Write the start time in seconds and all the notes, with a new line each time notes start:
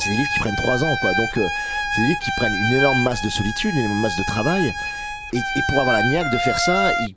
0.00 G#5
0.46 G5
1.34 G#5
2.20 G5
3.10 G#5
5.34 G5
6.20 F5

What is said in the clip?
c'est des livres qui prennent trois ans, quoi. Donc, euh, c'est des livres qui prennent une énorme masse de solitude, une énorme masse de travail. Et, et, pour avoir la niaque de faire ça, il